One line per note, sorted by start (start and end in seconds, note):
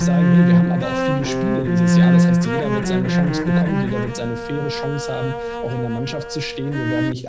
0.00 0.81 F3
0.81 1.22 C4
1.24 1.65 C3
1.66 2.44 F3
2.44 2.63 A#3
2.63 2.83 G#3
2.84 3.04 F#3
3.07 3.27 F3
3.27 3.45 D#3
3.45 3.66 F3
3.67 3.88 G3
3.89 4.07 G#3
4.07 6.72 A#3
6.72 7.12 D#4